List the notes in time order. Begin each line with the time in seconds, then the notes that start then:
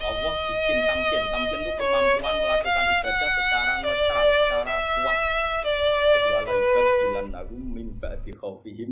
0.00 D#5
1.79 C#5
2.23 D#5
2.64 F5
3.03 F#5
3.83 D5
4.66 E5
5.64 D5
6.46 B4